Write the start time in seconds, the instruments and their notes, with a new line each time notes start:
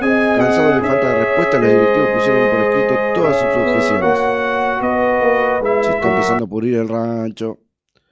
0.00 tuba C4, trombone G#4, horn D#5, trumpet G#5
0.40 trumpet F#5
0.82 tuba C#4, horn C#5, trumpet E5
1.60 tuba G#3, horn C5, trumpet D#5
3.20 tuba C#4, horn C#5, trumpet E5
3.63 tuba B3
4.01 tuba A#3, trombone F#4, trumpet F#5
4.81 tuba B3, horn B4, trumpet D#5
5.21 tuba A#3
5.60 tuba G#3, trombone E4, trumpet E5
6.00 tuba F#3, trombone F#4, horn A#4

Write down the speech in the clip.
Cansado de falta de respuesta, los directivos pusieron por escrito todas sus objeciones. Se está empezando a pudrir el rancho.